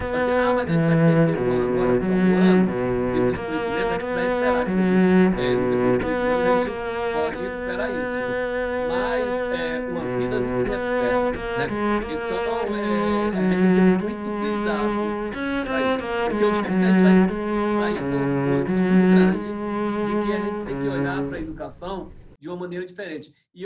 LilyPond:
\new Staff \with { instrumentName = "cello" } { \time 4/4 \tempo 4 = 90 b4 e4 b,4 fis4 | b,4 ais4 b4 fis4 | b,4 b4 ais4 b4~ | b2. b,4 |
b4 ais8 gis8 ais4 gis4 | fis4 gis2 cis'8 c'8 | ais8 gis8 fis4 gis4 cis4 | fis4 gis2 cis4 | }